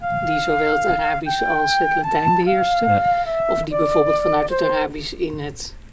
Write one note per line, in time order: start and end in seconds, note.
0.00 1.22 F5
1.25 2.03 G5
2.03 2.43 A5
2.45 3.25 F5
3.25 3.66 E5
3.70 4.49 D5
4.49 4.89 C5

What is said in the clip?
die zowel het Arabisch als het Latijn beheersten. Ja. Of die bijvoorbeeld vanuit het Arabisch in het